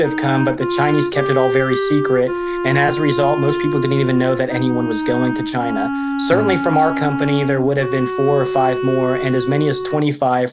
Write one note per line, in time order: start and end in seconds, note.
0.00 0.56 D#4
0.57 1.12 F4
1.12 2.23 G4
2.24 4.46 F4
4.46 5.55 D#4
5.55 7.77 C#4
7.78 10.00 F#4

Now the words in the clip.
have come, but the Chinese kept it all very secret. And as a result, most people didn't even know that anyone was going to China. Certainly hmm. from our company, there would have been four or five more, and as many as 25